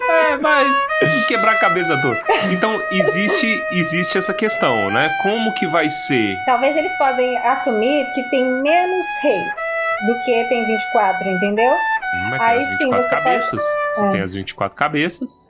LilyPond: \new Staff \with { instrumentName = "trumpet" } { \time 4/4 \tempo 4 = 135 b'4 cis''4 dis''4 e''4 | fis''8. e''16 dis''2.~ | dis''2 e''4 g''4 | fis''1~ |
fis''2.~ fis''8 gis''8~ | gis''4. e''4 fis''4.~ | fis''2 a''4 fis''4~ | fis''4 e''4. d''4. | }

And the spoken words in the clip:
É, vai quebrar a cabeça toda. Então, existe, existe essa questão, né? Como que vai ser? Talvez eles podem assumir que tem menos reis do que tem 24, entendeu? Mas tem Aí as sim, 24 você pode- cabeças. Você É. tem as 24 cabeças.